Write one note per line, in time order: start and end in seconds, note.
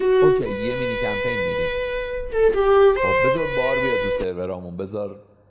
0.00 0.42 F#4
0.45 2.32 B4
2.32 2.53 A4
2.54 2.96 G4
2.96 3.36 C5
3.36 4.21 B4